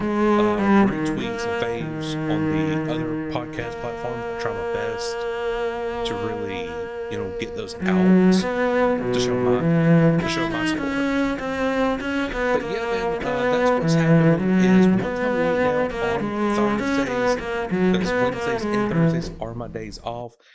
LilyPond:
\new Staff \with { instrumentName = "cello" } { \time 4/4 \tempo 4 = 100 gis4 g8 dis8 ais4 dis4~ | dis2 ais2~ | ais1~ | ais4 fis4 b4 b,4 |
e4 e'8 dis'8 cis'4 c'4 | cis'8 b8 ais4 b4 e4 | fis4 b4. ais8 gis4 | cis'8 b8 ais8 fis8 b8 ais8 gis8 e8 | }